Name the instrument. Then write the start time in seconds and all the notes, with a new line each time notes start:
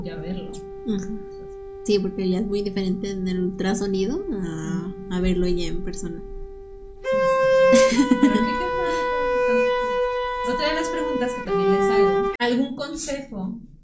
violin
0.00 G4
7.04 C5
7.94 B4
11.45 G4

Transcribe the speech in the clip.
ya verlo. Sí, porque ya es muy diferente en el ultrasonido a, a verlo ya en persona. Pero qué, qué, bonito. Otra de las preguntas que también les hago, ¿algún consejo,